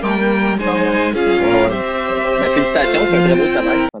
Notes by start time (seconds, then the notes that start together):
0.00 G3 A#3 A#4 G5
0.58 G#3 D#4 C5 G#5
1.13 C#4 F4 G#4 F5
1.42 A#4
1.67 C4 G4 C5 E5
2.81 A3 F4 F5
3.09 F3
3.33 C4 G5
3.62 E4 A#4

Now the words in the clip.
pas encore là. là ça, ben, félicitations, c'est un très beau travail, en